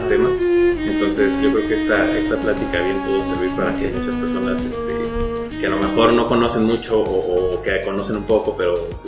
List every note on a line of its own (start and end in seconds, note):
0.00 0.38 F#4
0.38 0.76 F4
0.76 1.16 D#4
1.16 1.55 C#4
1.55 2.33 D#4
2.33 3.91 C#4
3.93 4.71 B3
4.71 5.50 A#3
5.50 6.29 D#4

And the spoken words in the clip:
sistema. Entonces yo creo que esta, esta plática bien pudo servir para que muchas personas este, que a lo mejor no conocen mucho o, o que conocen un poco, pero